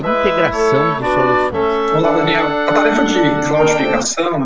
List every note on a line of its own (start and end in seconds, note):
0.00 0.50 G#3
0.00 1.00 E4
0.00 0.53 B4
0.00 0.51 E5
0.51 1.01 A3
0.51 0.99 A4
0.51 1.02 C#5
0.99 1.52 B3
0.99 1.51 D4
0.99 1.50 F#4
0.99 1.52 D5
1.51 2.02 A3
1.51 2.01 C#4
1.51 3.53 A4
1.51 2.03 E5
2.01 4.02 D4
2.01 3.54 D4
2.01 3.53 F#5
3.53 3.77 A#3
3.53 3.80 A#4
3.53 4.02 G5
3.77 4.02 A3
3.77 4.02 C5